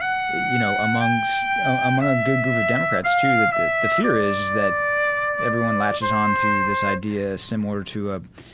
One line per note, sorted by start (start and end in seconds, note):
0.00 1.00 F#5
1.00 2.00 G5
2.01 3.01 E5
3.03 3.52 F5
3.52 4.02 E5
4.03 6.01 D5
6.01 7.01 C5